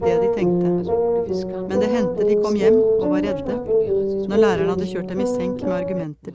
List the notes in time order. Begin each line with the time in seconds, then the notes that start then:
0.01 A#3
0.40 F3
0.87 A#3
1.28 F#3
1.74 B3
2.15 G#3
2.60 A3
3.02 D4
3.24 C#4
3.45 B3
3.67 A3
3.87 G3
4.32 A3
4.54 G3
4.74 F#3
5.16 B3
5.62 C#4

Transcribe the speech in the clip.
det de tenkte. Men det hendte de kom hjem og var redde, når læreren hadde kjørt dem i senk med argumenter